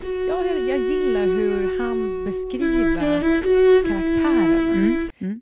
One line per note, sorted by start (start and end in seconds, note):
0.02 2.60 F#4
2.60 3.00 E4
3.00 3.21 D4
3.21 3.42 E4
3.43 3.83 F#4
3.83 5.08 E4